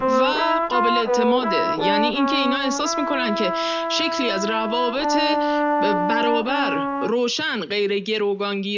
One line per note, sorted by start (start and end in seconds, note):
0.00 0.35 C4
0.36 0.71 E4
0.71 1.05 F4
1.05 1.41 B3
1.42 1.78 E4
1.80 2.13 D4
2.13 2.83 C#4
2.83 4.97 E4
5.01 6.44 D4
6.44 7.11 C#4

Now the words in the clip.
و قابل اعتماده. یعنی اینکه اینا احساس می‌کنن که شکلی از روابط برابر روشن غیر